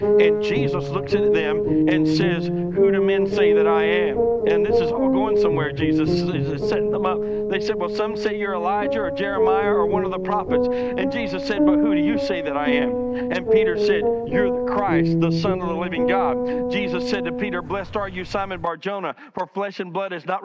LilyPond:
\new Staff \with { instrumentName = "tuba" } { \time 4/4 \tempo 4 = 109 gis4 cis4 gis4 dis4 | f4 g4 gis4. ais8 | gis8 ais8 c'8 gis8 cis8 dis8 f8 cis8 | gis1 |
cis'4 a8 gis8 fis4 b4 | cis'4 d'4 cis'4 b4~ | b8 a8 gis8 ais8 b4 e4 | fis4 b2. | }